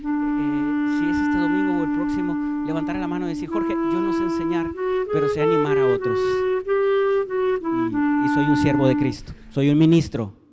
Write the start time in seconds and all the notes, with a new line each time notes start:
0.00 D4
3.47 E4
4.73 F#4
5.06 G#4
5.35 A4
5.66 G4
5.98 F#4
6.65 G4
7.26 F#4
7.60 E4
7.89 D4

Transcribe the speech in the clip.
eh, si es este domingo o el próximo, levantara la mano y decir, Jorge, yo no sé enseñar, pero sé animar a otros. Y, y soy un siervo de Cristo, soy un ministro,